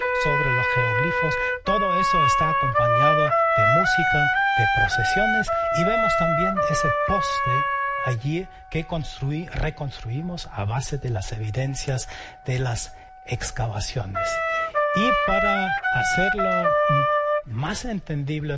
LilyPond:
\new Staff \with { instrumentName = "trumpet" } { \time 4/4 \tempo 4 = 110 b'2. cis''4~ | cis''4 d''4 e''4 fis''4 | g''4 fis''4 e''2 | d''4 cis''2 fis''4~ |
fis''1~ | fis''1~ | fis''2 e''4 d''4 | e''8 fis''16 g''16 fis''4 e''8 d''4. | }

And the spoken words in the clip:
sobre los geoglifos. Todo eso está acompañado de música, de procesiones y vemos también ese poste allí que reconstruimos a base de las evidencias de las excavaciones. Y para hacerlo más entendible